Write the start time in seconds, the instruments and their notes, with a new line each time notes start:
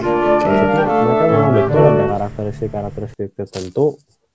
0.00 double bass A#3, trombone D4, clarinet F4, flute D5
0.20 double bass A3
0.43 double bass G3, clarinet A#4, flute E5
0.67 flute F5
0.77 flute G5
0.86 double bass A3, clarinet A4, flute F5
1.07 flute E5
1.28 double bass A2, trombone C#4
1.50 clarinet G4
1.67 double bass D3, trombone A3, clarinet F#4, flute D5